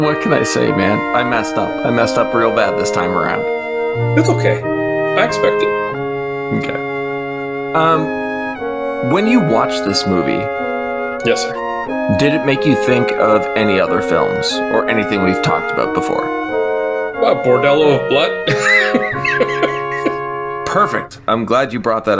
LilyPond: <<
  \new Staff \with { instrumentName = "trumpet" } { \time 4/4 \tempo 4 = 91 dis''4 f''4 g''2 | f''2. dis''4 | c''4 f''2. | gis''4 fis''2 f''4~ |
f''4 fis''8 ais''8 gis''4. fis''8 | f''4 fis''4 gis''8 fis''8 f''4 | fis''2 f''4 dis''4~ | dis''4 cis''2. | }
  \new Staff \with { instrumentName = "horn" } { \time 4/4 ais'2. c''4~ | c''4 ais'4. gis'8 g'4 | gis'1~ | gis'4 cis''4 dis''4 cis''4~ |
cis''2 dis''4 c''4 | cis''2 dis''4 ais'4~ | ais'4 c''4 cis''4. c''16 ais'16 | c''4 gis'2. | }
  \new Staff \with { instrumentName = "trombone" } { \time 4/4 g'4 f'4 dis'2~ | dis'2 d'4 dis'4~ | dis'4 cis'2. | dis'4 cis'4 gis'2~ |
gis'4 fis'8 f'8 dis'4 gis'4~ | gis'4 ais'4 gis'2 | fis'8 f'8 dis'4 cis'8 f'8 ais'4 | gis'8 fis'8 f'2. | }
  \new Staff \with { instrumentName = "tuba" } { \time 4/4 dis'4 d'4 dis'8 d'8 c'8 ais8 | gis4 ais4 ais,4 dis4 | gis4 cis2. | c'4 ais4 c'4 cis'4 |
b4 ais4 c'4 gis4 | cis'4 c'8 ais8 c'4 d'8 ais8 | dis'4 a4 ais8 gis8 fis4 | gis4 cis2. | }
>>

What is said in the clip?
What can I say, man? I messed up. I messed up real bad this time around. it's okay. I expect it. Okay. Um, when you watched this movie, Yes, sir. did it make you think of any other films or anything we've talked about before? Uh, Bordello of Blood. Perfect. I'm glad you brought that